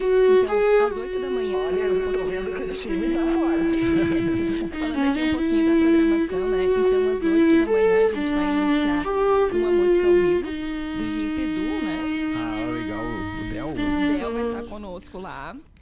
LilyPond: \new Staff \with { instrumentName = "viola" } { \time 4/4 \tempo 4 = 131 fis'4 gis'4 fis'2~ | fis'2~ fis'16 e'4.~ e'16~ | e'2~ e'16 dis'8 cis'8 dis'8 e'16~ | e'4.~ e'16 fis'2 e'16~ |
e'8. a'4 d'2 g'16~ | g'8. f'2 dis'4~ dis'16~ | dis'1~ | dis'2 d'4 ais4 | }